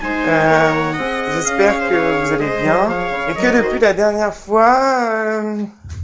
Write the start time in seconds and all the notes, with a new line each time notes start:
0.00 G#3 D#4 C5 G#5
0.47 A#3 A#4 C#5 F#5
0.93 C4 D#5
0.99 G#4
1.44 C#4 F5
1.68 C#5
1.79 C5
1.92 C#3 C#5
2.39 G#3 C5 D#5
2.63 F#3
2.87 F3 C#5 F5
3.10 C#3
3.35 F#3 A#4 D#5
3.57 D#3 F#4 C5
3.71 A#4